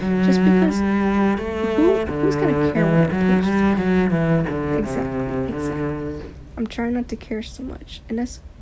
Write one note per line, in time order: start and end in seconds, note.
0.00 0.69 F#3
0.69 1.38 G3
1.38 2.07 A3
2.07 2.75 D3
2.75 3.09 E3
3.11 3.43 F#3
3.43 3.76 G3
3.76 4.10 F#3
4.10 4.45 E3
4.49 4.83 D3
4.83 5.50 C3
5.50 6.19 D3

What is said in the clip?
just because who who's gonna care what I post? Exactly, exactly. I'm trying not to care so much, and that's